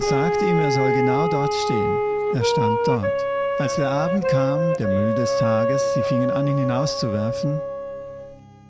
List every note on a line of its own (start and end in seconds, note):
0.00 2.37 G#4
2.38 2.98 A#4
3.00 4.20 C#5
4.20 4.79 C5
4.79 8.39 C#5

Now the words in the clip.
sagt ihm, er soll genau dort stehen. Er stand dort. Als der Abend kam, der Müll des Tages, sie fingen an, ihn hinauszuwerfen,